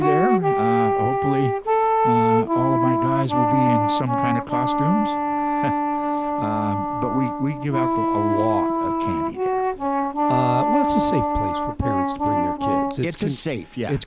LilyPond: \new Staff \with { instrumentName = "saxophone" } { \time 4/4 \tempo 4 = 148 fis'4 g'2. | a'2 e'2 | d'2 cis'4 d'4~ | d'1~ |
d'2. e'4~ | e'2. fis'4 | cis'4 d'2.~ | d'4 cis'4 d'4 cis'4 | }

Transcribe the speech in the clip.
there. Uh, hopefully, uh, all of my guys will be in some kind of costumes. um, but we we give out a lot of candy there. Uh, well, it's a safe place for parents to bring their kids. It's a safe, yeah. It's